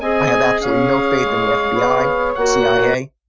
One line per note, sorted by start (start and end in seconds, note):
0.00 0.60 C4
0.00 2.36 G#4
0.00 0.63 D#5
0.00 0.61 G#5
0.60 1.22 C#4
0.60 2.94 C#5
0.60 2.33 F5
1.24 1.71 G#3
1.73 2.35 B3
2.34 2.94 A#3
2.34 2.94 F#4
2.34 2.94 F#5